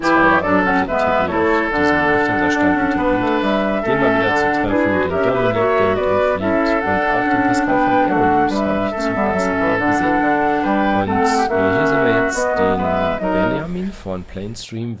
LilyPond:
<<
  \new Staff \with { instrumentName = "flute" } { \time 4/4 \tempo 4 = 141 b'8 cis''8 d''8 fis''8 e''4 cis''4 | fis''1 | e''2 fis''4 b'4 | e''2 d''4 e''4 |
fis''2 g''4 fis''4 | e''2. fis''4~ | fis''4 g''4 fis''4 e''4~ | e''4 dis''4 e''4 dis''4 | }
  \new Staff \with { instrumentName = "oboe" } { \time 4/4 g'4 a'4 b'4 a'4~ | a'2. b'4~ | b'4 a'2 gis'4 | ais'8 b'8 cis''4 b'4 a'4~ |
a'2 b'4 fis'4 | b'4 a'2.~ | a'4 b'4 a'8. g'16 fis'4~ | fis'2 b'4 ais'4 | }
  \new Staff \with { instrumentName = "clarinet" } { \time 4/4 e'4 d'8 cis'8 b4 e'4 | d'1~ | d'4 cis'4 d'4 e'8 fis'8 | g'4 fis'2 e'4 |
d'1~ | d'4 cis'8 b8 cis'4 d'4~ | d'2 c'4 cis'4~ | cis'4 b2 dis'4 | }
  \new Staff \with { instrumentName = "bassoon" } { \time 4/4 e4 fis4 gis4 a4 | d2 d'8 cis'8 b8 a8 | g4 a4 d4 d'4 | cis'8 b8 ais4 b4 cis'4 |
d'4 cis'4 b4 a4 | g4 a8 g8 fis8 e8 d8 e8 | d4 g4 a4 ais4~ | ais4 b8 ais8 gis4 fis4 | }
>>